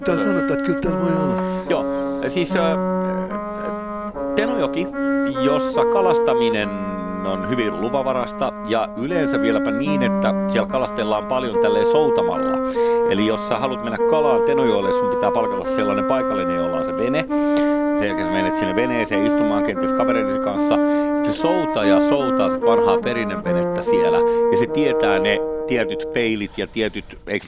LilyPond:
\new Staff \with { instrumentName = "bassoon" } { \time 4/4 \tempo 4 = 73 cis'4 fis4 cis4 fis4 | gis4 cis4 cis'8 c'8 ais4 | gis2. cis'4 | g4 gis4 ais4 c'8 ais8 |
gis4 ais4 b4 c'4~ | c'4 d'4 dis'4~ dis'16 d'8. | c'4 d'4 dis'8 d'8 c'8 ais8 | gis8 f8 ais4 dis2 | }